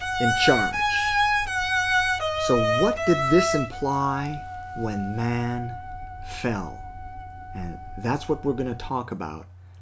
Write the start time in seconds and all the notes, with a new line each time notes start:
0.00 F#5
0.72 G#5
1.46 F#5
2.20 D#5
2.96 E5
3.70 F#5